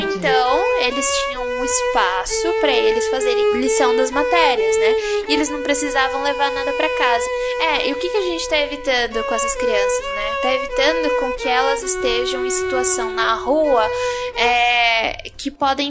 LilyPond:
\new Staff \with { instrumentName = "violin" } { \time 4/4 \tempo 4 = 132 g'8 a'8 b'4 cis''4 b'4~ | b'4 a'2 gis'4 | a'4 b'4 a'4 gis'8 a'8 | b'1~ |
b'1 | cis''4 b'4 cis''4. b'8~ | b'4 ais'4 fis'2~ | fis'2 b'4. ais'8 | }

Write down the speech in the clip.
entendi. então, eles tinham um espaço para eles fazerem lição das matérias, né? E eles não precisavam levar nada para casa. É, e o que, que a gente tá evitando com essas crianças, né? Tá evitando com que elas estejam em situação na rua é, que podem